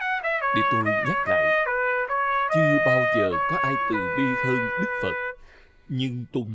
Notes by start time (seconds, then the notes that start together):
0.00 F#5
0.23 E5
0.41 C#5
0.84 D#5
1.04 C#5
1.26 D#5
1.65 B4
2.08 C#5
2.49 D#5
3.30 C#5
3.92 B4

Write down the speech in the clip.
Để tôi nhắc lại, chưa bao giờ có ai từ bi hơn Đức Phật, nhưng tôn